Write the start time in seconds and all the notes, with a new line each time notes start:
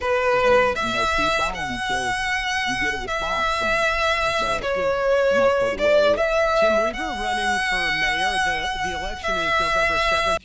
0.00 B4
0.75 E5
1.54 F#5
3.07 E5
4.62 C#5
5.78 D5
6.16 E5
6.93 F#5
9.22 E5